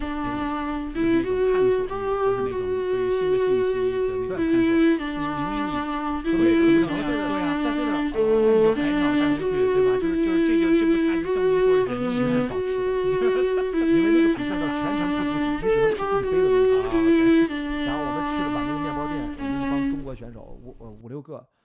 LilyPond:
\new Staff \with { instrumentName = "viola" } { \time 4/4 \tempo 4 = 96 d'4. e'8 fis'4 g'4 | fis'2. e'4 | d'2 e'4 d'4~ | d'4 a4 d'4 fis'4 |
e'2 fis'4 b4 | fis'2 e'4 d'4~ | d'4 a'8 g'8 fis'4 e'4 | d'2. cis'4 | }